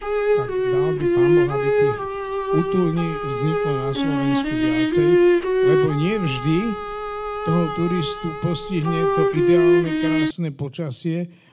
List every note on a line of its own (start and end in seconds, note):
0.01 0.48 G#4
0.48 0.97 F#4
1.01 1.49 F4
1.49 1.97 G#4
1.97 2.95 G4
2.96 3.95 G#4
3.95 4.44 C#4
4.44 4.91 D#4
4.91 5.40 F4
5.42 5.87 F#4
5.87 8.83 G#4
8.84 9.33 G4
9.34 9.84 F4
9.85 10.31 D#4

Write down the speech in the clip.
Tak dal by pán Boh, aby tých útulní vzniklo na Slovensku viacej, lebo nie vždy toho turistu postihne to ideálne, krásne počasie